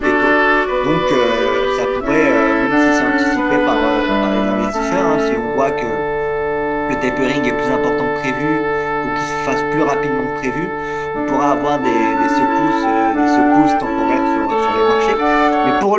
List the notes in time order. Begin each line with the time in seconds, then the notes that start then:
0.00 D4 F#4 A4 D5
0.67 B3 B4
1.37 G4
2.00 C#4 E4 A4 E5
2.69 D4 F#5
3.02 C#4
3.35 B3 B4
3.69 A3
4.06 G3 E5
4.72 A3 C#4 A4
5.38 D3 D4 F#5
11.13 D4
11.80 C#4 E4 A5
12.13 D4
12.47 E4
12.81 G5
13.12 D4 F#5
13.49 G5
13.81 C#4 E4 A5
14.48 A3 A4 C#5
14.83 G#5
15.15 D4 D5 F#5
15.51 C#5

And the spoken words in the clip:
des taux. Donc ça pourrait, même si c'est anticipé par, par les investisseurs, hein, si on voit que le tapering est plus important que prévu ou qu'il se fasse plus rapidement que prévu, on pourra avoir des, secousses, euh, des secousses temporaires sur, sur les marchés. Mais pour